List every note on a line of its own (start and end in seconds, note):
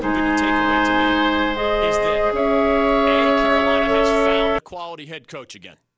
0.00 2.31 G#3
0.00 1.54 D#4
0.00 2.32 C5
0.00 1.55 G#5
1.55 3.86 G#4
1.55 2.32 D#5
2.31 4.58 C#4
2.31 4.58 C#5
2.31 4.58 E5
3.86 4.58 A4